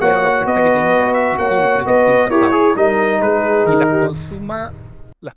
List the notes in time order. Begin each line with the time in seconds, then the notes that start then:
0.00 A#3 F#4 C#5 F#5
0.45 B3 B4 D#5
1.14 E5
1.38 A#3 C#5 F#5
1.85 B3 B4 D#5
2.28 E4 G4 A#4 C#5
2.51 G#4
2.75 G3 D#4 A#4 D#5
3.21 G#3 G#4 B4
3.64 D#3 A#4
3.90 G4